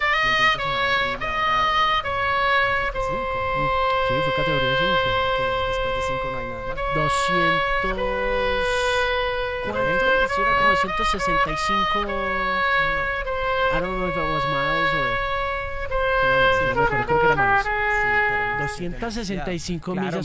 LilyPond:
\new Staff \with { instrumentName = "oboe" } { \time 4/4 \tempo 4 = 102 dis''4 cis''4 dis''4. cis''8~ | cis''4 c''2.~ | c''2.~ c''8 cis''8~ | cis''4. b'2~ b'8~ |
b'8 c''4 cis''4 dis''8 cis''8 dis''8~ | dis''8 cis''2 c''4 cis''8~ | cis''2. c''4~ | c''8 ais'16 gis'16 ais'8 g'8 gis'2 | }